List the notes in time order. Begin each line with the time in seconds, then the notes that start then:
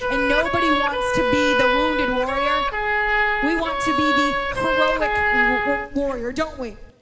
0.00 B4
0.44 C#5
0.91 B4
2.27 C#5
2.71 G#4
3.64 C#5
4.55 C5
4.99 G#4